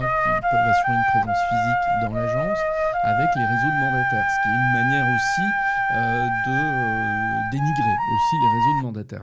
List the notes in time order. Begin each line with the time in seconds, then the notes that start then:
0.00 D#5
0.42 F5
0.83 G5
1.26 F5
2.12 D#5
2.93 F5
3.35 G5
7.55 G#5
7.97 A#5